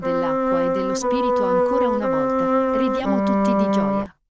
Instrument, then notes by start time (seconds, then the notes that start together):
bassoon
0.01 C4
1.00 B3
2.00 C4
3.04 G3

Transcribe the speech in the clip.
dell'acqua e dello Spirito ancora una volta, ridiamo tutti di gioia.